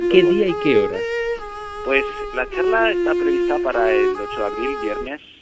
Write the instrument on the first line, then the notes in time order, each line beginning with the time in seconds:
viola
0.00 F4
0.47 G#4
0.93 A#4
1.38 G#4
2.53 F#4
2.76 F4
3.72 F#4
4.14 G#4